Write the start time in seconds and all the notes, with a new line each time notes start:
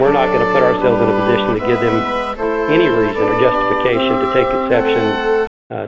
0.00 F#3 D4 A4 D5
0.78 G3 G4 B4
1.56 G#3 B3 B4 E5
2.35 A3 E4 A4 C5
3.13 B3 D4 D5
3.53 G4
3.90 C4 E5
4.70 A3 A4 F#5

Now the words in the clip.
we're not going to put ourselves in a position to give them any reason or justification to take exception uh,